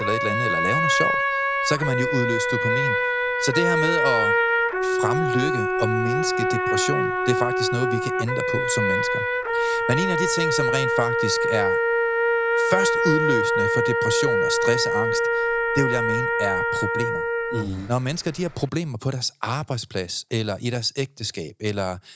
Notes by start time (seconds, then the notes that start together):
0.00 C#5
1.81 B4
3.52 A#4
4.73 F#4
8.27 B4
9.45 A#4